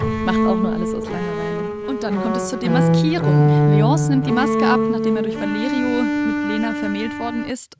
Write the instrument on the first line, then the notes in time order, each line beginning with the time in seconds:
double bass
0.00 A3
1.08 G#3
2.14 F#3
2.67 E3
3.21 D3
4.28 A3
5.35 D4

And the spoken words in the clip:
macht auch nur alles aus Langeweile. Und dann kommt es zur Demaskierung. Leonce nimmt die Maske ab, nachdem er durch Valerio mit Lena vermählt worden ist.